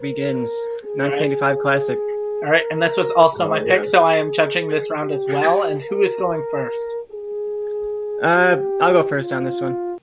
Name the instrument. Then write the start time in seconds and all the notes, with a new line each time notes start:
horn
0.00 A#4
0.82 G#4
2.48 A#4
3.33 G#4
4.99 G4
5.81 A#4
7.09 G#4
8.32 G4
9.16 F4